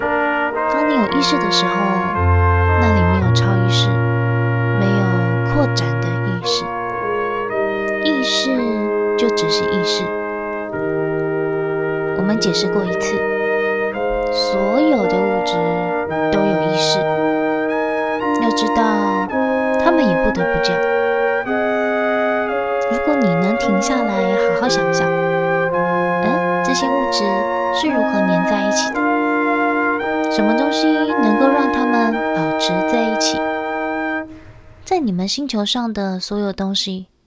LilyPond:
<<
  \new Staff \with { instrumentName = "trumpet" } { \time 4/4 \tempo 4 = 56 ais'8 c''8 cis''4 c''4 ais'4~ | ais'2 cis''4 dis''4 | c''2 ais'2 | dis''4 f''2 g''4~ |
g''8 gis''8 ais''4 gis''4 g''4 | fis''4 f''2 g''4 | gis''4 ais''4 gis''4 f''4 | g''4 gis''4 g''2 | }
  \new Staff \with { instrumentName = "horn" } { \time 4/4 ais'2 a'4 f'4~ | f'2 ais'2 | gis'2 g'4. gis'8 | ais'4 c''4 ais'2~ |
ais'2 c''4 cis''4 | dis''4 cis''4~ cis''16 d''16 cis''8 c''4~ | c''4 cis''4 dis''4 ais'4~ | ais'1 | }
  \new Staff \with { instrumentName = "trombone" } { \time 4/4 d'8 dis'8 f'4. dis'8 cis'4~ | cis'2 f'4 dis'4~ | dis'1~ | dis'2 d'4 dis'4~ |
dis'4 f'4 dis'4 ais'4 | gis'2 cis'8 ais'8 g'4 | f'2 dis'4 f'4 | dis'4 f'4 dis'2 | }
  \new Staff \with { instrumentName = "tuba" } { \time 4/4 ais4 f4 f,4 ais,4~ | ais,2 ais8 gis8 g4 | gis2 dis4. f8 | g4 gis4 ais4 dis4 |
dis'4 d'4 c'4 ais4 | c'4 cis'4 ais4 e4 | f4 ais4 c'4 d'4 | dis'4 d'4 dis'2 | }
>>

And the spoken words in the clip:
当你有意识的时候，那里没有超意识，没有扩展的意识。意识就只是意识。我们解释过一次，所有的物质都有意识。要知道，他们也不得不这样。如果你能停下来，好好想想，嗯？这些物质是如何粘在一起的？什么东西能够让它们保持在一起？在你们星球上的所有东西